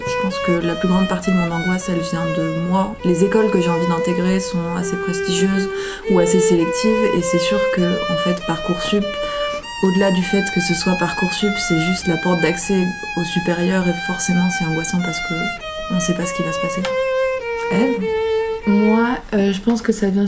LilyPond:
\new Staff \with { instrumentName = "violin" } { \time 4/4 \tempo 4 = 100 b'8 cis''8 dis''4 e''8 fis''8 cis''4~ | cis''4 b'2. | g'2 a'4 b'4 | c''4 d''4 dis''4 d''4 |
ais''4 g''4 gis''4 f''4 | g''4 gis''2 g''4~ | g''4 f''4 dis''4 cis''4 | c''4 ais'4 a'4 ais'4 | }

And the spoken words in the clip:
je pense que la plus grande partie de mon angoisse, elle vient de moi. Les écoles que j'ai envie d'intégrer sont assez prestigieuses ou assez sélectives, et c'est sûr que, en fait, Parcoursup, au-delà du fait que ce soit Parcoursup, c'est juste la porte d'accès au supérieur et forcément c'est angoissant parce que on ne sait pas ce qui va se passer. Eve Moi, euh, je pense que ça vient